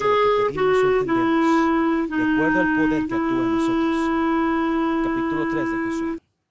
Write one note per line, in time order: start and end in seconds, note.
0.00 0.50 G#4
0.55 1.05 F#4
1.05 2.08 E4
2.08 3.08 D#4
3.08 6.18 E4